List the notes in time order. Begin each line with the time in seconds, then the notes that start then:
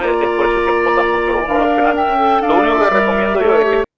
0.00 A#3 F4 D5 A#5
1.46 D4 A#4 F5
1.95 E5 G5
2.06 C#4
2.17 A4
2.40 D4 D5 F5
2.65 E5
2.90 G3 A#4
3.38 A3 A4 C#5
3.62 G4